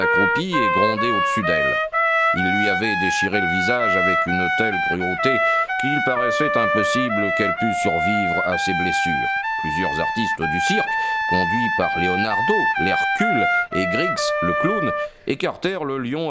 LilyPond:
\new Staff \with { instrumentName = "trumpet" } { \time 4/4 \tempo 4 = 127 ais'4 c''4 cis''4 dis''4 | e''4 fis''4 gis''4 fis''4 | e''4 fis''4 g''8 fis''8 e''4 | fis''4 d''2 e''4 |
f''2 g''2 | a''2 g''4 a''4~ | a''4 g''4 a''4 g''4 | f''4 e''4 d''2 | }